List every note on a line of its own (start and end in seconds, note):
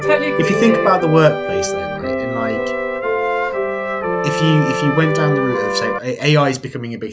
0.00 0.50 G3
0.00 3.02 G4
0.00 0.51 B4
0.00 0.99 D5
0.50 1.00 A3
0.50 1.01 C5
0.99 1.50 B3
0.99 2.01 D5
0.99 1.99 G5
1.51 2.01 G3
2.01 2.51 C4
2.01 5.00 C5
2.01 3.01 E5
2.53 3.02 B3
3.01 3.52 A3
3.01 3.52 F4
3.01 3.51 F5
3.52 4.02 G3
3.52 4.00 G4
3.52 4.02 E5
4.00 5.03 F3
4.00 4.99 A4
4.00 5.99 D5
4.99 5.99 G3
4.99 5.49 G4
4.99 5.99 B4
5.53 5.99 F4